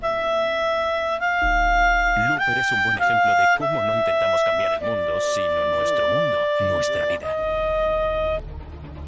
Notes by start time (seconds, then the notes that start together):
0.02 E5
1.20 F5
2.38 G5
2.98 F5
3.59 E5
4.80 D5
7.21 D#5